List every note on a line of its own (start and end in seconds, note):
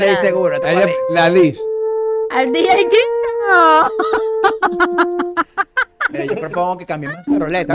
0.00 1.54 C5
1.56 2.31 A4
2.31 3.85 A#4
3.85 4.60 A4
4.60 5.37 F4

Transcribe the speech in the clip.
darle. seguro. te tocó a la Liz. Al DJ Gringo. Mira, yo propongo que cambiemos esa roleta.